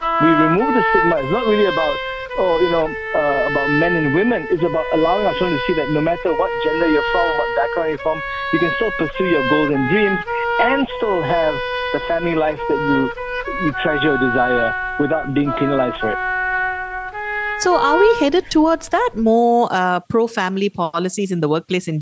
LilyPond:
\new Staff \with { instrumentName = "oboe" } { \time 4/4 \tempo 4 = 105 e'4 a'4 c''2 | b'4 a'2. | b'2. ais'4~ | ais'2 cis''2 |
c''4 gis'4 ais'4 b'4~ | b'2 ais'4 b'8 cis''8 | fis'2. e'4 | fis'2 gis'4 ais'4 | }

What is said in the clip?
we remove the stigma. It's not really about oh, you know, uh, about men and women. is about allowing our children to see that no matter what gender you're from, what background you're from, you can still pursue your goals and dreams and still have the family life that you you treasure or desire without being penalized for it. So, are we headed towards that more uh, pro family policies in the workplace in